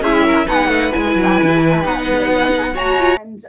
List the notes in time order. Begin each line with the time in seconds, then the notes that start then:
0.00 C#4 E4 G#4 E5
0.24 A#4
0.45 B3 D#4 B4 F#5
0.67 A3
0.91 G#3 E4 G#5
1.15 F#3
1.42 E3
1.82 B3 D#4 F#5
2.74 F#4 C#5 A#5
2.99 F4